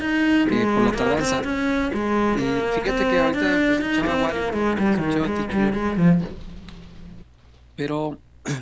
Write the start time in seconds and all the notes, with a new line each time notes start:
0.00 D#4
0.50 G#3
0.94 A#3
1.19 C4
1.44 C#4
1.93 G#3
2.38 A#3
2.86 C4
3.34 D4
3.81 D#4
4.06 C4
4.29 A#3
4.53 G#3
4.78 G3
4.98 D#3
5.25 G#3
5.52 G3
5.73 G#3
5.97 F3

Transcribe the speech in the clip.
eh, por la tardanza. Y fíjate que ahorita escuchaba a Wario, no, no te escuchaba a ti, Chuyón. Pero